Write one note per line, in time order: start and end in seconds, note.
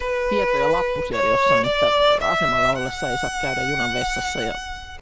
0.00 1.11 B4
1.12 1.64 C#5
1.64 2.19 D5
2.20 2.75 E5
2.75 4.97 F#5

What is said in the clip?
tieto ja lappu siellä jossain, että asemalla ollessa ei saa käydä junan vessassa. Ja,